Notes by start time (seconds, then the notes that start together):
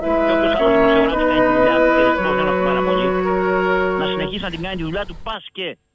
0.00 G#3 E4 B4 E5
0.58 A#3 C#4 C#5
1.10 B3 D#4 B4 D#5
1.64 E4
2.15 F#3 F#4 C#5
3.24 A#4